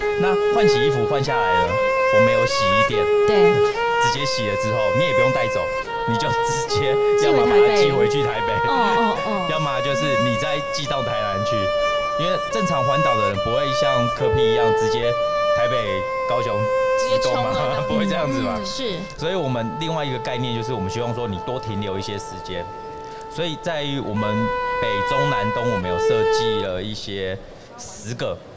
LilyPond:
\new Staff \with { instrumentName = "violin" } { \time 4/4 \tempo 4 = 72 gis'4. ais'8 c''4 cis''8 gis'8~ | gis'8 ais'8 c''2 ais'4 | gis'2 ais'4 cis''4~ | cis''4 d''2 cis''4 |
d''4 a'4 d''4 c''4~ | c''2. a'4~ | a'1~ | a'4 b'2 a'4 | }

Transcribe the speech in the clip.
那换洗衣服换下来了，我没有洗衣店，对，直接洗了之后，你也不用带走，你就直接要么把它寄回去台北，哦哦哦， 要么就是你再寄到台南去，因为正常环岛的人不会像科皮一样直接台北、高雄直接冲了不会这样子嘛。嗯是。所以我们另外一个概念就是，我们希望说你多停留一些时间。所以在于我们北中南东，我们有设计了一些十个，